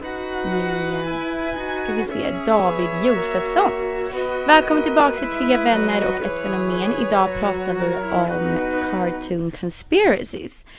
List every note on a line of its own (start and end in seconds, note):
0.00 1.03 D#4
0.00 1.04 F#4
0.00 2.07 B4
0.00 1.04 F#5
1.04 1.56 E4
1.04 1.54 E4
1.04 2.07 G#5
1.54 2.04 D#4
1.54 2.08 F#4
2.04 2.56 C#4
2.04 4.16 C#5
2.04 4.15 E5
2.10 3.11 G#4
2.59 3.11 B3
3.11 4.10 A#3
3.11 5.18 F#4
4.10 4.62 B3
4.10 7.78 B4
4.10 5.16 D#5
4.68 5.19 A#3
5.16 5.70 G#3
5.16 5.69 E4
5.16 5.67 E5
5.69 6.22 F#3
5.69 6.21 F#4
5.69 6.21 D#5
6.21 7.23 E3
6.21 7.25 G#4
6.21 8.27 C#5
7.23 8.26 F#3
7.23 8.01 F#4
7.78 8.28 A#4
8.01 8.27 E4
8.27 9.33 B2
8.27 9.31 D#4
8.27 9.31 F#4
8.27 9.30 B4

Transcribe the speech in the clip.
med, ska vi se, David Josefsson. Välkommen tillbaka till Tre vänner och ett fenomen. Idag pratar vi om Cartoon Conspiracies.